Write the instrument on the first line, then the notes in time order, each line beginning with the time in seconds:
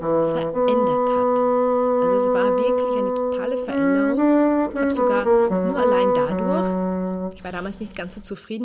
bassoon
0.00 E3
0.52 B3
3.67 C#4
4.16 D4
4.74 C#4
4.95 B3
5.24 A#3
5.49 F#3
5.74 B3
6.28 F#3